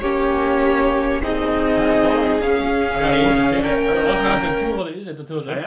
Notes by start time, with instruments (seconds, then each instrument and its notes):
0.00 cello A#3, viola C#4, violin G4 C#5
1.22 cello C4, viola D#4, violin G#4 D#5
2.41 viola C#4, cello C#4, violin F5
3.62 cello A#3, violin A#4 G5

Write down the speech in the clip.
Da waren wir jetzt Ja, klar, ja. Ja, Haben wir ja vorhin ja, erzählt. ja, Der aufmerksame Zuhörer ist jetzt natürlich Ja, ja.